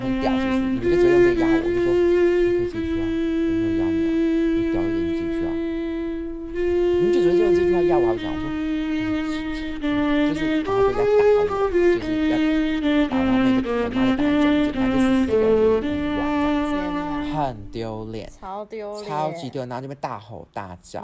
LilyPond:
\new Staff \with { instrumentName = "viola" } { \time 4/4 \tempo 4 = 110 c'4. f'4 e'8 f'4~ | f'4 e'2.~ | e'1 | f'2. dis'4~ |
dis'2 d'4 dis'8 g'8 | gis'4 g'8 f'8 dis'4. d'8 | c'4 ais8 c'8 d'4 c'4 | a4 d'2. | }